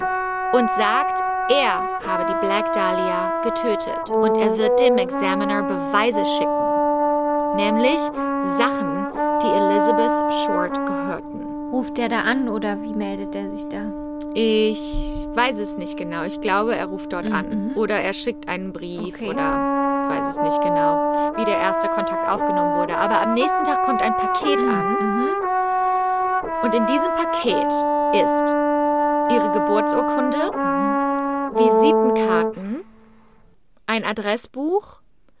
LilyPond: \new Staff \with { instrumentName = "trombone" } { \time 4/4 \tempo 4 = 59 fis'2 e'2 | a8 b8 cis'4 d'2 | cis'4 d'4. cis'8 d'4~ | d'1~ |
d'2. cis'4 | d'4 e'4 d'8 e'8 fis'4 | g'4 fis'4 e'4 d'4~ | d'2 cis'4 a4 | }